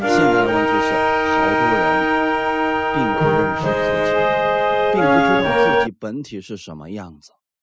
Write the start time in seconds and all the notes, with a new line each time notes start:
0.00 D4 F4 A#4 F5
0.44 D#4 G5
3.20 D#3
3.62 G#3 C5 D#5
4.09 G#4
4.96 C#4 C#5 F5
5.42 A#3 A#4 G5